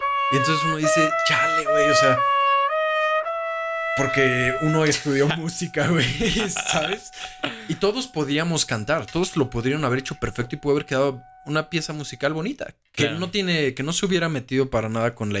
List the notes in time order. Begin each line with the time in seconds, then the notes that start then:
0.00 C#5
0.83 D#5
1.09 E5
1.65 D#5
2.16 C#5
2.68 D#5
3.24 E5
4.83 F#5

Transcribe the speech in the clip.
Y entonces uno dice, chale, güey, o sea, porque uno estudió música, güey, ¿sabes? Y todos podíamos cantar, todos lo podrían haber hecho perfecto y pudo haber quedado una pieza musical bonita, que no tiene, que no se hubiera metido para nada con la